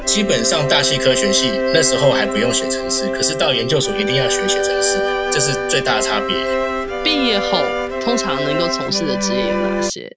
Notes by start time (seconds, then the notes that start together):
0.00 C4 G4 C5 E5
3.81 B3 D5 G5
5.83 C4 C5 E5
6.87 B3 D5 F5
7.89 C4 C5 E5
8.87 G3 B4 D5
9.42 F4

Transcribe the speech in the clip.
基本上大气科学系那时候还不用写程式，可是到研究所一定要学写程式，这是最大的差别。毕业后通常能够从事的职业有哪些？